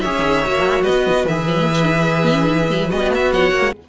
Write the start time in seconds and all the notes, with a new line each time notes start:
0.00 C#4 G#4 C#5 E5
0.45 A#3 F#4
0.83 B3 B4 D#5
1.26 E3 G#4 E5
2.89 B3 F#4 D#5
3.14 E5
3.32 C#5 F#5
3.51 A#3